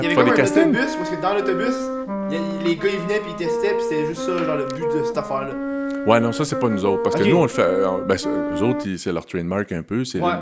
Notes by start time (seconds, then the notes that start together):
0.00 D4
0.73 D#4
1.38 C4
2.06 G3
2.76 G#3
3.43 A#3
4.15 C4
4.79 A#3
5.13 G#3
5.46 C#4
6.50 C4
6.66 C#4
6.82 A#3
7.50 C4
8.21 D4